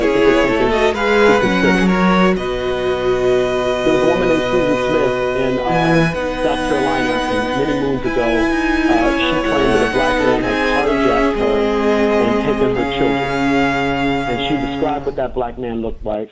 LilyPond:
<<
  \new Staff \with { instrumentName = "violin" } { \time 4/4 \tempo 4 = 127 cis''4. dis''8 f''4 fis''4 | cis''4 dis''2.~ | dis''1 | gis''4 fis''2.~ |
fis''4 gis''2. | fis''2 gis''4 e''4 | dis''2. f''4~ | f''1 | }
  \new Staff \with { instrumentName = "violin" } { \time 4/4 gis'4 a'4 b'4. ais'16 gis'16 | ais'4 b'2.~ | b'1~ | b'1~ |
b'2. cis''4~ | cis''4 b'8 a'8 gis'2~ | gis'1~ | gis'1 | }
  \new Staff \with { instrumentName = "viola" } { \time 4/4 e'4. fis'8 gis'4 cis'4 | fis'1~ | fis'1 | e'4 dis'2.~ |
dis'4 e'2.~ | e'4 dis'2 cis'4 | c'2. cis'4~ | cis'1 | }
  \new Staff \with { instrumentName = "cello" } { \time 4/4 cis'8 b8 a4 gis4 fis4~ | fis4 b,2.~ | b,1 | e4 b2.~ |
b4 e'4 dis'4 cis'8 b8 | a4 b4 c'4 cis'4 | gis2. cis4~ | cis1 | }
>>